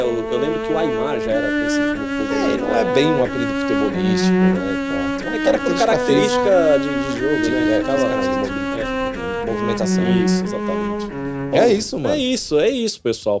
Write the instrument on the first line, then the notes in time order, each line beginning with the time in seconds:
cello
0.00 A3
1.31 D4
1.96 C#4
2.58 B3
3.28 C#4
3.92 F#3
4.55 C#4
5.23 D#4
5.56 C#4
5.87 B3
6.52 C#4
7.19 D#4
7.81 C4
8.47 C#4
8.81 C4
9.15 A#3
9.47 G#3
9.80 F#3
10.44 G#3
11.09 C#3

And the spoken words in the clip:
Eu, eu lembro que o Aymar já era conhecido como pulga. É, né? e não é bem um apelido futebolístico, né? e Tal. Tem uma É que era por característica de, de jogo, física, né? de, é, Ficava- física não, de, mobi- É. de- de movimentação. né? Isso, exatamente. é isso, mano. É isso, é isso, pessoal.